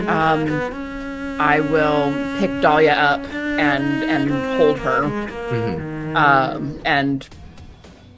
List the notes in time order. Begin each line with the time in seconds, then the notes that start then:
0.00 G#3
0.21 A#3
0.49 B3
0.71 C#4
3.31 D4
3.78 D#4
4.29 C4
4.77 A#3
5.04 G#3
5.29 A#3
5.77 D#3